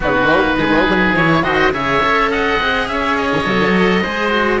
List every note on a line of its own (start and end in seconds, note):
0.00 0.27 B3
0.00 1.16 D#4
0.00 0.56 F#4
0.00 1.16 B4
0.27 0.56 A#3
0.57 0.85 G#3
0.57 1.43 G#4
0.88 1.15 F#3
1.15 1.44 E3
1.15 1.43 E4
1.15 1.43 C#5
1.43 1.72 D#3
1.43 1.72 F#4
1.43 1.72 C5
1.43 1.72 D#5
1.72 2.01 C#3
1.72 2.01 G#4
1.72 2.31 C#5
1.72 2.31 E5
2.01 2.59 C#4
2.01 2.60 A4
2.31 2.88 D#5
2.31 2.88 F#5
2.59 2.87 C4
2.59 3.44 G#4
2.87 3.45 C#4
2.87 4.02 C#5
2.87 3.16 E5
3.16 4.60 D#5
3.44 4.03 F#3
3.44 4.02 A4
4.02 4.60 G#3
4.02 4.30 G#4
4.02 4.59 C5
4.30 4.59 F#4